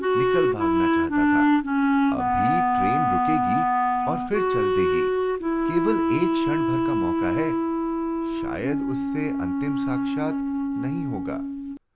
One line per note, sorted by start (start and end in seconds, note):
0.00 0.54 F#4
0.56 1.09 E4
1.09 1.62 D4
1.62 2.16 C#4
2.16 4.30 B3
4.31 5.38 F#4
5.40 8.59 E4
8.59 11.77 C#4